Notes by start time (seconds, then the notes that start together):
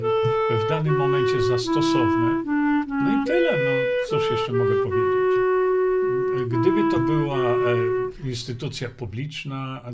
0.00 A4
0.85 F#4
1.63 E4
2.43 D4
2.86 C#4
3.25 B4
4.08 A4
4.50 G4
4.88 F#4
6.49 E4
7.29 F#4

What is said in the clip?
y, w danym momencie za stosowne no i tyle, no cóż jeszcze mogę powiedzieć. Gdyby to była e, instytucja publiczna,